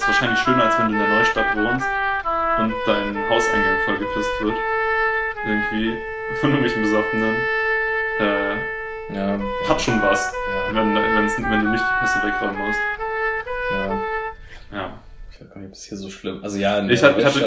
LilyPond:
\new Staff \with { instrumentName = "oboe" } { \time 4/4 \tempo 4 = 134 g'8 fis'8 e'4 a'4 g'8 fis'8 | g'4 e'4 b'4 a'4~ | a'4 b'4 a'2 | gis'4 a'2.~ |
a'1~ | a'4 b'4 fis'4 b'4 | a'4. g'8 fis'2 | gis'4 a'4 b'4 a'4 | }